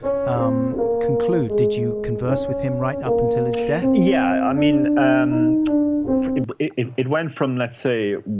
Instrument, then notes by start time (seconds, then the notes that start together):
tuba
0.02 C#4
0.38 C4
0.77 A#3
1.48 G#3
2.28 C#4
3.06 A#3
3.81 C4
4.55 D4
5.30 D#4
5.67 D4
6.07 C4